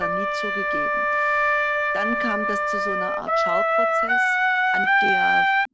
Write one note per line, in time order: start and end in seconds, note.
0.00 3.23 D5
3.27 4.08 E5
4.08 4.86 F#5
4.86 5.65 G5